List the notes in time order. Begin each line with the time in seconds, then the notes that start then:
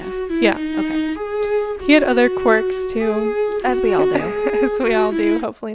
0.00 F#4
0.29 E4
0.55 D#4
1.15 G#4
1.80 F#4
3.00 G#4
3.61 F#4
4.19 G#4
4.82 F#4
5.11 E4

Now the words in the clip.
of. Yeah. Okay. He had other quirks too, As we all do. as we all do, hopefully